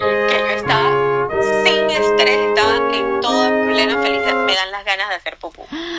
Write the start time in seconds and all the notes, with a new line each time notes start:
0.00 G#3 G#4 C5 D#5
0.62 C#3 F4 G#4 C#5
1.28 G3 D#4 A#4 D#5
1.93 G#3 G#4 C5
2.59 A#3 C#4 C#5
2.94 G4
3.24 C4 D#4 G#4 D#5
3.91 C#4 F5
4.23 C4